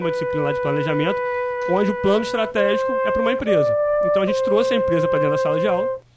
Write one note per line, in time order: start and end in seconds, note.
0.00 2.54 B4
2.54 3.40 C5
3.45 4.26 D5
4.26 5.98 C5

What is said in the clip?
uma disciplina lá de planejamento, onde o plano estratégico é para uma empresa. Então, a gente trouxe a empresa para dentro da sala de aula